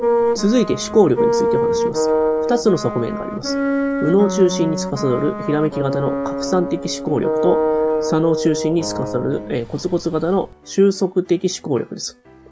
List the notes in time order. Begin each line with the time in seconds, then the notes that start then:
0.00 A#3
0.36 G#3
1.15 A#3
1.92 D#3
2.64 G#3
3.42 C#4
4.17 F#3
4.93 G#3
5.70 C#3
7.20 D#3
8.77 G#2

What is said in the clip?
続いて思考力についてお話します。二つの側面があります。右脳中心に司るひらめき型の拡散的思考力と、左脳中心に司る、えーコツコツ型の収束的思考力です。